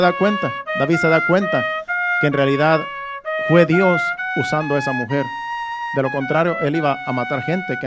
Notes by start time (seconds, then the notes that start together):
0.00 C#5
0.66 D#5
0.91 F5
1.40 D#5
1.87 F5
2.31 C#5
3.24 D#5
3.71 F5
4.17 F#5
4.59 G#5
5.09 A#5
6.03 G#5
6.20 F#5
6.46 E5
6.72 F#5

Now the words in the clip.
da cuenta, David se da cuenta que en realidad fue Dios usando a esa mujer. De lo contrario, él iba a matar gente que